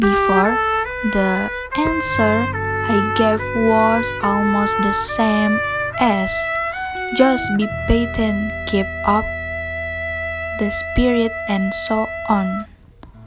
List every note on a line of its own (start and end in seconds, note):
0.02 0.43 G4
0.43 0.85 A4
0.85 1.69 B4
1.71 2.53 C5
2.53 3.37 A4
3.38 4.21 B4
4.21 5.06 A4
5.07 5.92 D5
5.93 6.72 E5
6.72 7.57 F#5
7.60 12.66 E5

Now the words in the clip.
before the answer I gave was almost the same as just be patient, keep up the spirit, and so on.